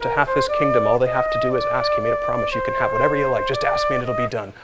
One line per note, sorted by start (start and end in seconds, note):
0.00 0.23 A#4
0.26 0.48 C5
0.48 0.98 D5
1.03 1.51 D#5
1.51 2.51 D5
2.51 3.52 C5
3.52 4.02 D5
4.04 4.29 D#5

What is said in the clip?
to half his kingdom. All they have to do is ask. He made a promise you can have whatever you like. Just ask me and it'll be done.